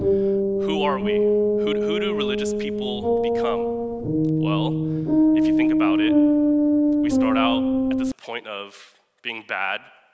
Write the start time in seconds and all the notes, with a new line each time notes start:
0.00 G3
1.00 G#3
3.01 A#3
4.04 D#3
5.08 D#4
6.07 D4
7.10 C4